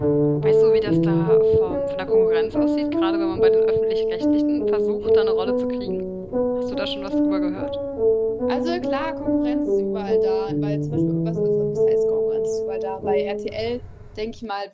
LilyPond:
\new Staff \with { instrumentName = "tuba" } { \time 4/4 \tempo 4 = 143 d4 a4 e4 a4 | cis'4 a4 d'4 e'4 | a2 d'4 gis4 | a4 b4 fis4 b4 |
cis'4 d'4 cis'4 a4 | b4 cis'4 d'4 g4 | a4 d4 e4 gis4 | a2. gis4 | }